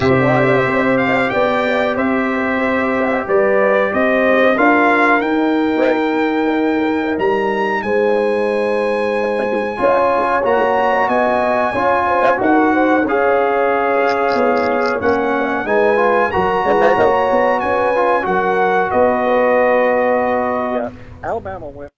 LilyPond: <<
  \new Staff \with { instrumentName = "trumpet" } { \time 4/4 \tempo 4 = 92 e''4. f''8 g''4 e''4~ | e''4 d''4 dis''4 f''4 | g''2. ais''4 | gis''1 |
ais''4 gis''2 fis''4 | f''2. fis''4 | gis''4 ais''2 gis''4 | fis''4 dis''2. | }
  \new Staff \with { instrumentName = "horn" } { \time 4/4 c''2 d''4 c''4~ | c''4 b'4 c''4 ais'4~ | ais'1 | c''2. cis''4~ |
cis''4 dis''4 cis''8 c''8 ais'8 c''8 | cis''1 | b'4 ais'8 b'8 cis''4 b'4 | ais'4 b'2. | }
  \new Staff \with { instrumentName = "trombone" } { \time 4/4 g'1~ | g'2. f'4 | dis'1~ | dis'2. f'4 |
fis'2 f'4 fis'4 | gis'2. cis'4 | dis'8 f'8 fis'2~ fis'8 f'8 | fis'1 | }
  \new Staff \with { instrumentName = "tuba" } { \time 4/4 c4 c'4 b4 c'4~ | c'4 g4 c'4 d'4 | dis'2. g4 | gis2. cis'4 |
ais4 b4 cis'4 dis'4 | cis'2 b4 ais4 | gis4 fis8 gis8 ais8 b8 cis'4 | fis4 b2. | }
>>